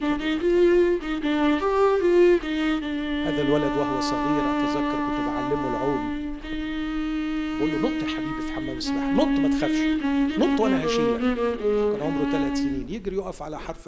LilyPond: \new Staff \with { instrumentName = "viola" } { \time 4/4 \tempo 4 = 150 d'8 dis'8 f'4. dis'8 d'4 | g'4 f'4 dis'4 d'4~ | d'1~ | d'1 |
dis'1~ | dis'2 cis'2 | dis'4 cis'8. dis'16 cis'8 c'8 ais4 | b8 ais8 gis4 cis'2 | }